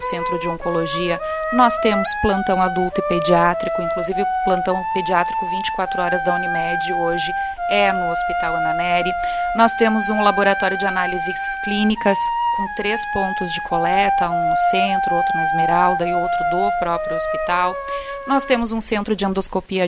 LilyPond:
\new Staff \with { instrumentName = "flute" } { \time 4/4 \tempo 4 = 103 b'4 cis''4 dis''4 e''8 gis''8 | fis''4 d''4 e''4 fis''4 | a''2 g''2~ | g''4 f''2.~ |
f''8 g''2.~ g''8~ | g''8 ais''4~ ais''16 gis''4.~ gis''16 g''8~ | g''8 f''4 g''2 f''8~ | f''4 dis''4 cis''2 | }